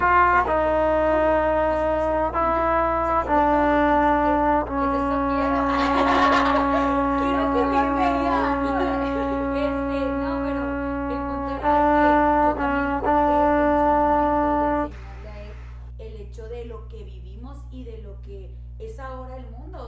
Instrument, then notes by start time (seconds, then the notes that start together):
trombone
0.00 F4
0.47 D#4
2.33 E4
3.26 D4
4.66 C#4
11.62 D4
12.56 C#4
13.05 D4